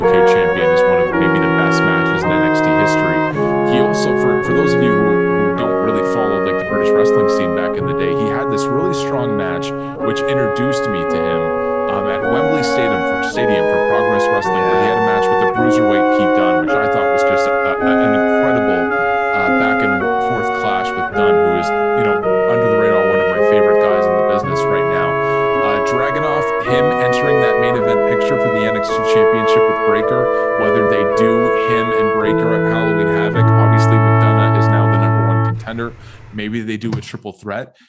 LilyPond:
<<
  \new Staff \with { instrumentName = "trumpet" } { \time 4/4 \tempo 4 = 54 cis''4 ais'4 c''4 cis''4~ | cis''4 dis''2 f''4~ | f''2. fis''4 | gis''4 a''4 fis''4 f''4 |
fis''4 f''4 fis''4 f''4 | dis''2 cis''2 | dis''4 e''4 cis''4 d''4 | cis''4 b'4 a'2 | }
  \new Staff \with { instrumentName = "horn" } { \time 4/4 fis'2. f'8 fis'8 | gis'4 ais'4 gis'2~ | gis'4 cis''2. | b'4 ais'4 c''4 cis''4 |
dis''4 cis''2.~ | cis''4 c''4 gis'4. ais'8 | b'2 a'4 b'4~ | b'8 a'4 gis'8 e'2 | }
  \new Staff \with { instrumentName = "trombone" } { \time 4/4 ais8 b8 cis'4 dis'4 gis4 | cis'2 c'4 cis'4~ | cis'4 gis'2 cis'4 | dis'8 f'8 fis'2 gis'4~ |
gis'2 fis'4 gis'4 | ais'4 gis'8 fis'8 e'2 | fis'4 e'2.~ | e'2 cis'2 | }
  \new Staff \with { instrumentName = "tuba" } { \time 4/4 fis4 e4 dis4 cis4 | f4 fis4 gis4 cis4~ | cis4 cis'4 b4 ais4 | gis4 fis4 dis'4 cis'4 |
c'4 cis'8 c'8 ais4 gis4 | fis4 gis4 cis4 cis'4 | b8 a8 gis4 a4. gis8 | a4 e4 a,2 | }
>>